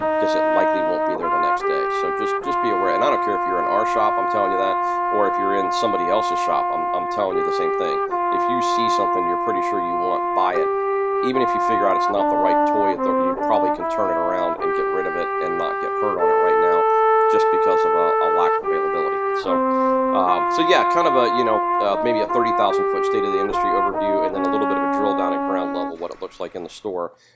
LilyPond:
\new Staff \with { instrumentName = "trombone" } { \time 4/4 \tempo 4 = 74 dis'4. f'8 g'4 f'4~ | f'1~ | f'4 g'4 f'2~ | f'4 g'4 f'4 d'4 |
c'8 d'8 e'4 g'2 | a'2. g'4 | c'4 f'2 dis'8 f'8 | g'4 f'8 dis'8 cis'2 | }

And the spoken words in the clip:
because it likely won't be there the next day. So just just be aware. And I don't care if you're in our shop, I'm telling you that, or if you're in somebody else's shop, I'm I'm telling you the same thing. If you see something you're pretty sure you want, buy it. Even if you figure out it's not the right toy, you probably can turn it around and get rid of it and not get hurt on it right now, just because of a, a lack of availability. So. Um, so yeah, kind of a you know uh, maybe a thirty thousand foot state of the industry overview, and then a little bit of a drill down at ground level what it looks like in the store